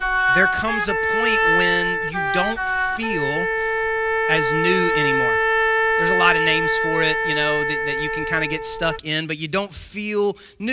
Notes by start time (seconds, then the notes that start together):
0.00 F#4
0.66 G#4
0.87 A4
2.12 G4
2.55 F#4
3.01 A4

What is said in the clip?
there comes a point when you don't feel as new anymore. There's a lot of names for it, you know, that, that you can kind of get stuck in, but you don't feel new.